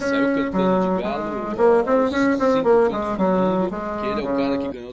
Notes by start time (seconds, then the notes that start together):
0.00 C#4
0.52 F#3
1.02 G#3
1.57 A#3
1.86 C4
2.11 C#4
2.39 C4
2.63 A#3
2.91 G#3
3.17 F#3
3.70 G#3
4.22 C#3